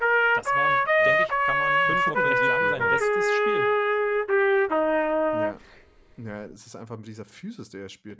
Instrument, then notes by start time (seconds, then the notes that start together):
trumpet
0.00 A#4
0.45 C#5
0.86 D#5
1.29 C#5
2.14 B4
2.79 A#4
3.00 G#4
4.28 G4
4.70 D#4